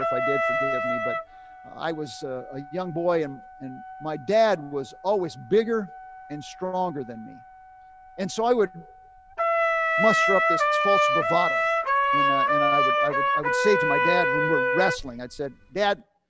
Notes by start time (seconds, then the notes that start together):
0.00 E5
1.25 F#5
9.37 E5
10.59 D5
11.22 E5
11.85 C#5
12.47 D5
13.11 C#5
13.43 B4